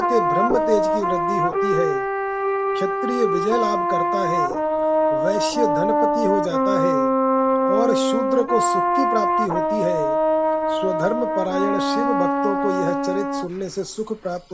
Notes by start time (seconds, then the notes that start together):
0.00 F4
0.52 D#4
1.01 F4
1.53 G4
3.50 F4
4.53 D#4
5.52 D4
6.48 C4
8.47 F4
9.52 D#4
11.48 C#4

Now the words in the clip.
के ब्रह्म तेज की वृद्धि होती है, क्षत्रिय विजय लाभ करता है, वैश्य धनपति हो जाता है, और शूद्र को सुख की प्राप्ति होती है। स्वधर्म परायण शिव भक्तों को यह चरित सुनने से सुख प्राप्त